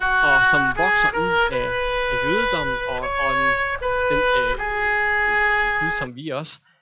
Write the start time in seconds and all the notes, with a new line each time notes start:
0.00 F#4
0.75 G#4
1.13 A#4
1.51 B4
3.01 C#5
3.81 B4
4.58 G#4